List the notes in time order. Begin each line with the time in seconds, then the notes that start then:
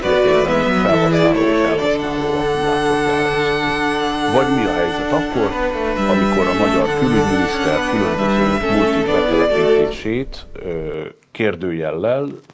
0.00 B3 F#4 B4 D5
0.24 A3
0.46 G#3 B3 E5
0.66 F#3
0.88 E3 E4 A4
1.09 G#4 D5
1.32 A3 A4 C#5
1.77 D3 D4 D5
1.99 F#5
4.65 D4
5.33 C#4
5.49 B3 B4
5.74 A3
5.95 G3 E5
6.41 A3 C#4 A4
6.85 D3 D4 F#5
7.30 D4
7.52 C#4
7.72 B3 B4
7.98 A3
8.16 G3 E5
8.60 A3 C#4 A4
9.06 B3 D4 D5
9.27 E4 G#4
9.49 A3 F#4 A4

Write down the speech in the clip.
mértékben felhasználó és elhasználó akkumulátorgyára esetén. Vagy mi a helyzet akkor, amikor a magyar külügyminiszter különböző multik betelepítését kérdőjellel